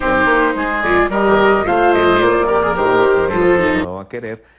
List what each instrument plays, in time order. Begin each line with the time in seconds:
0.00 bassoon C4, viola D#4, oboe G4, flute C5
0.25 bassoon A#3
0.55 bassoon G#3, oboe G#4
0.82 viola F4, flute D5
1.08 bassoon G3, viola G4, oboe A#4, flute D#5
1.64 bassoon A3, viola F4, oboe C5, flute F5
1.93 flute D#5
2.20 bassoon A#3, flute D5
2.46 viola G4, oboe A#4
2.62 viola G#4
2.74 bassoon D#3, viola G4, flute C5
3.29 bassoon F3, viola F4, oboe A4
3.58 viola D#4